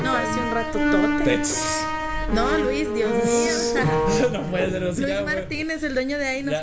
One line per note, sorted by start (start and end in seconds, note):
0.00 0.73 D#4
0.73 1.50 D4
1.52 2.29 D#4
2.29 3.05 G#3
3.05 3.82 A#3
3.83 4.59 D#3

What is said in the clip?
o No, sea, hace un rato tote. te- No, Luis, Dios mío. no puede ser así Luis ya. Martínez, el dueño de ahí, no Ya.